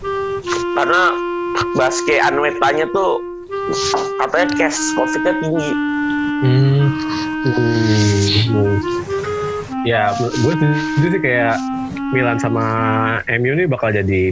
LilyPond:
\new Staff \with { instrumentName = "clarinet" } { \time 4/4 \tempo 4 = 146 g'4 f'2.~ | f'1~ | f'8 g'2 d'4 dis'8~ | dis'4. d'2~ d'8~ |
d'8 dis'2.~ dis'8~ | dis'8 cis'8 dis'8 f'8 g'8 gis'4 c'8 | ais4 dis'2~ dis'8 cis'8 | c'4 cis'2 c'4 | }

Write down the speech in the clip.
karena Basque Anwetanya tuh katanya cash COVID-nya tinggi. Hmm. Hmm. Ya, gue setuju sih kayak Milan sama MU ini bakal jadi